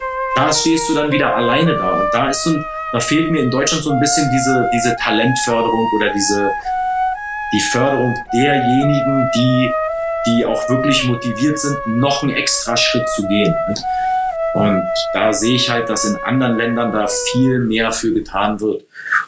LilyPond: \new Staff \with { instrumentName = "flute" } { \time 4/4 \tempo 4 = 109 c''4 ais'4 c''4 d''4 | dis''2. f''4~ | f''4 gis''4 ais''4 gis''4 | fis''4 gis''2 fis''4 |
e''4 dis''4 e''4 dis''4 | cis''2. dis''4 | e''4 fis''4 e''2 | cis''2. b'4 | }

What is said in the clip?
da stehst du dann wieder alleine da. Und da ist so da fehlt mir in Deutschland so ein bisschen diese, diese Talentförderung oder diese, die Förderung derjenigen, die die auch wirklich motiviert sind, noch einen extra Schritt zu gehen. Ne? Und da sehe ich halt, dass in anderen Ländern da viel mehr für getan wird.